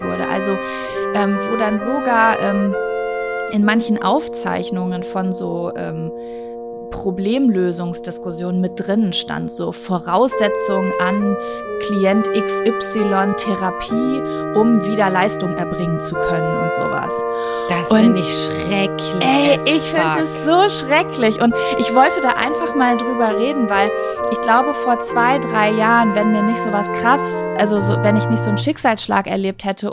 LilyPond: <<
  \new Staff \with { instrumentName = "trumpet" } { \time 4/4 \tempo 4 = 67 dis''4 d''4 dis''4 f''4 | d''1~ | d''2.~ d''8 c''8~ | c''8 d''2. dis''8~ |
dis''2 f''4 d''4 | dis''1 | f''4 d''4 dis''4 d''4 | c''2. ais'4 | }
  \new Staff \with { instrumentName = "horn" } { \time 4/4 c''4. b'8 c''2 | ais'1~ | ais'2.~ ais'8 c''8~ | c''8 ais'2.~ ais'8~ |
ais'2 c''4 ais'4~ | ais'1 | c''4 ais'4. c''8 d''8 ais'8~ | ais'2 a'4 f'4 | }
  \new Staff \with { instrumentName = "trombone" } { \time 4/4 g'2. f'4~ | f'1~ | f'1~ | f'4. g'4 gis'8 f'8 g'8~ |
g'2 f'2 | g'1 | f'2 g'4 f'4 | g'4 f'4. dis'8 d'4 | }
  \new Staff \with { instrumentName = "tuba" } { \time 4/4 c'4 g4 c'8 ais8 a4 | ais1~ | ais2.~ ais8 a8~ | a8 ais8 gis8 g4 ais4 dis8~ |
dis2 a4 ais4 | dis1 | a4 ais4 g8 a8 ais4 | e4 f2 ais,4 | }
>>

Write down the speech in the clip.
wurde. Also ähm, wo dann sogar ähm, in manchen Aufzeichnungen von so ähm, Problemlösungsdiskussionen mit drinnen stand, so Voraussetzungen an Klient XY Therapie, um wieder Leistung erbringen zu können und sowas. Das finde ich schrecklich. Ey, ich finde es so schrecklich. Und ich wollte da einfach mal drüber reden, weil ich glaube, vor zwei, drei Jahren, wenn mir nicht so was krass, also so, wenn ich nicht so einen Schicksalsschlag erlebt hätte